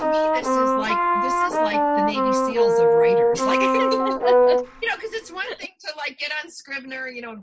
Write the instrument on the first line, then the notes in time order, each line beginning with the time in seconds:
trombone
0.00 D#4
0.44 C4
0.88 F4
1.52 D#4
1.72 D4
2.13 C4
2.54 A#3
3.37 C4
4.21 B3